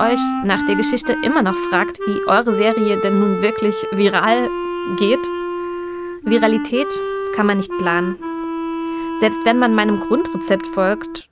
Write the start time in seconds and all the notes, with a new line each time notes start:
0.00 C4
0.50 D4
1.00 D#4
1.45 F4
1.97 G4
2.45 A4
4.25 F4
6.21 D4
6.72 G4
7.67 F4
8.19 E4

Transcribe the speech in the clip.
euch nach der Geschichte immer noch fragt, wie eure Serie denn nun wirklich viral geht, Viralität kann man nicht planen. Selbst wenn man meinem Grundrezept folgt,